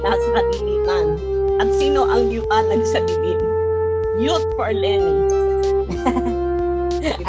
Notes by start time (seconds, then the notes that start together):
0.00 A#4
0.58 G#4
1.18 G4
2.37 A4
4.68 G4
5.88 F4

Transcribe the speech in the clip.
nasa kadiliman. At sino ang liwanag sa dilim? Youth for Lenny. diba?